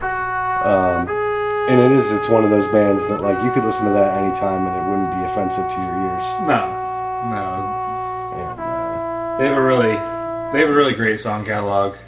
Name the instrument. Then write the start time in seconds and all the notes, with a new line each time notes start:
trombone
0.01 F#4
1.07 G#4
3.22 F#4
8.57 E4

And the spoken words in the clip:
Um, and it is. It's one of those bands that like you could listen to that anytime and it wouldn't be offensive to your ears. No, no. And uh, They have a really, they have a really great song catalog.